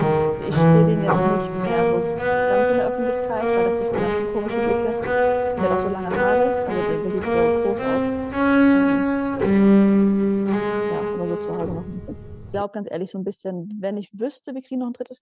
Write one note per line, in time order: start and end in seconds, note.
0.00 0.55 D#3
0.55 1.09 E3
1.13 1.66 F#3
1.66 2.18 A#3
2.18 3.40 B3
3.40 3.94 A#3
3.96 4.50 G#3
4.50 5.04 A#3
5.05 5.58 B3
5.58 6.12 F#3
6.16 6.68 B3
6.68 7.23 G#3
7.23 7.78 A#3
7.78 8.32 C4
8.32 9.41 C#4
9.43 10.51 G3
10.51 11.61 G#3